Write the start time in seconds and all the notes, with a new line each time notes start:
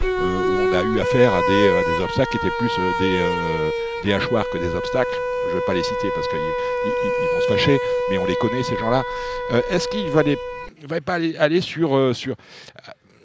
0.02 F#4
1.00 B4
2.01 A#4
4.06 B4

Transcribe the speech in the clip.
euh, où on a eu affaire à des, obstacles qui étaient plus euh, des, euh, des hachoirs que des obstacles. Je ne vais pas les citer parce qu'ils vont se fâcher, mais on les connaît, ces gens-là. Est-ce qu'il ne va pas aller, sur